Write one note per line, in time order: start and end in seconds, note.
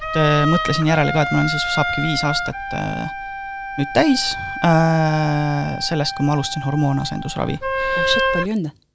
0.00 0.85 D#5
0.86 2.52 F5
2.52 7.59 G5
7.61 8.45 C5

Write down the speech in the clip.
äh, mõtlesin järele ka, et ma olen siis, saabki viis aastat äh, nüüd täis äh, sellest, kui ma alustasin hormoonasendusravi. oh shit, palju õnne!